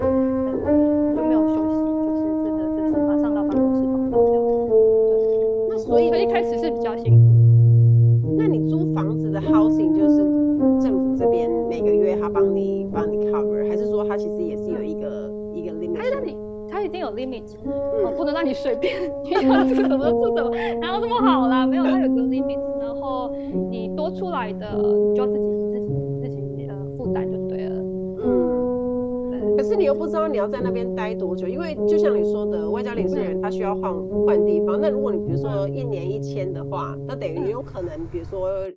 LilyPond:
\new Staff \with { instrumentName = "tuba" } { \time 4/4 \tempo 4 = 51 c'8 d'8 dis'4. d'8 c'8 ais8 | a4 ais4 ais,4 dis4 | dis'8 d'8 c'8 ais8 gis8 g8 gis4~ | gis2. cis'4~ |
cis'8 c'8 ais4 c'4 cis'4 | fis4 gis4 cis4 fis4 | b4 gis4 fis4 gis4 | fis4 gis4 cis2 | }